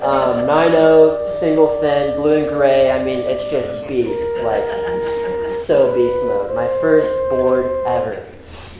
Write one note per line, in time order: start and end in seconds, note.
0.00 4.05 D5
4.05 5.67 A#4
5.69 6.48 B4
6.48 8.10 C5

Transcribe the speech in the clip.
Um, 9.0, single fin, blue and gray. I mean, it's just beast. Like, so beast mode. My first board ever.